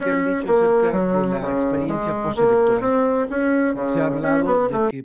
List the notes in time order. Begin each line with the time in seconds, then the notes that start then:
0.00 C#4
0.47 A#3
0.92 F#3
1.41 C#3
1.88 G#3
2.35 A#3
2.80 C4
3.30 C#4
3.74 C#3
4.21 C#4
4.45 B3
4.72 A3